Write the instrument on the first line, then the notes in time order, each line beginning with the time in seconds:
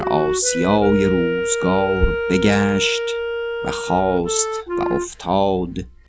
clarinet
0.00 F#4
0.41 B4
0.80 A#4
4.23 A4
4.66 F4